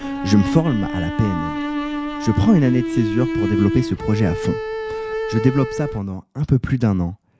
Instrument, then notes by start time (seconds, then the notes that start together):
viola
0.00 C#4
0.63 D4
2.62 E4
3.98 A4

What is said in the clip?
Je me forme à la PNL. Je prends une année de césure pour développer ce projet à fond. Je développe ça pendant un peu plus d'un an